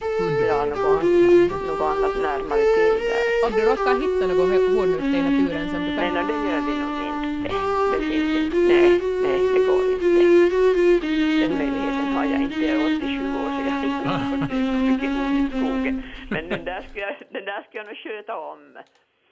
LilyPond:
\new Staff \with { instrumentName = "viola" } { \time 4/4 \tempo 4 = 120 a'4. g'8 f'4 g'4~ | g'4 a'4 ais'4 a'8 g'8 | fis'2 cis'4 d'4~ | d'2. g'4 |
dis'4 f'4 fis'2 | f'4 fis'8 f'8 dis'4 cis'4~ | cis'4 dis'4 cis'2~ | cis'4 c'4 cis'4 c'4 | }